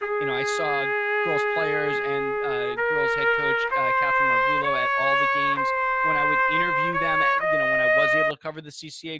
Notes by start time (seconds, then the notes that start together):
0.01 G#4
2.77 A#4
3.70 C5
4.62 C#5
5.56 C5
6.93 C#5
7.40 D#5